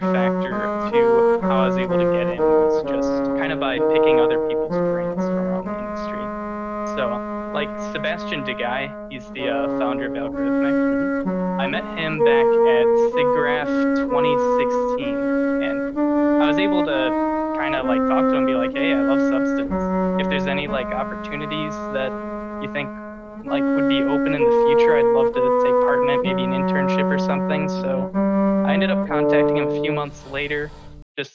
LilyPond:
\new Staff \with { instrumentName = "bassoon" } { \time 4/4 \tempo 4 = 64 fis8 gis8 ais8 fis8 f8 dis8 cis4 | dis4 f8 fis8 gis2~ | gis2 cis4 cis'4 | fis8 gis8 ais4 b8 cis'8 b4 |
cis'4 d'4 dis'4 c'4 | cis'4 fis4 gis2~ | gis4 cis'4 ais4 b4 | fis2 g4 d4 | }